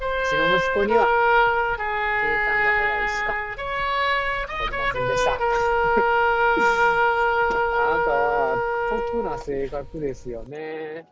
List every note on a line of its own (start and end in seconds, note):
0.00 0.89 C5
0.89 1.78 A#4
1.78 3.57 G#4
3.57 4.47 C#5
4.48 4.70 D#5
4.71 4.93 C#5
4.94 5.39 B4
5.39 9.45 A#4